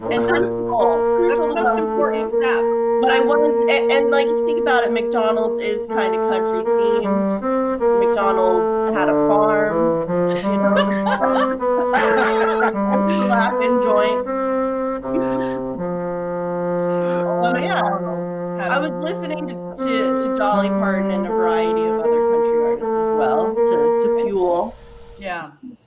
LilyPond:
\new Staff \with { instrumentName = "bassoon" } { \time 4/4 \tempo 4 = 79 ais,4 ais4 a4 ais4~ | ais2.~ ais8. a16~ | a8. ais8 g8 c'8 ais8 a4 d16~ | d8. e8 f8 g4 c'8 b8 a16~ |
a8. g4 b4 c'4 c16~ | c8. f2.~ f16~ | f2 c'4 g4 | a4 ais4 a4 ais4 | }